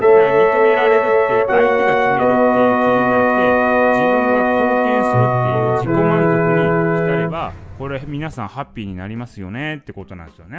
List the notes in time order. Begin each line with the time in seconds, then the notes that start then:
0.00 A3 A4 C#5 E5
1.47 A#3 F#4 F#5
2.18 B3 B4 D#5
5.13 B2
5.51 A4
5.84 E3 E4 G#4 B4